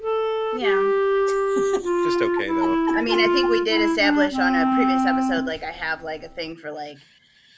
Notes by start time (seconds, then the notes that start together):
0.00 A4
0.61 G4
1.82 F4
2.45 E4
3.05 F4
3.67 E4
3.98 D4
4.30 C4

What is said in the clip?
yeah Just okay though. I mean, I think we did establish on a previous episode, like I have like a thing for like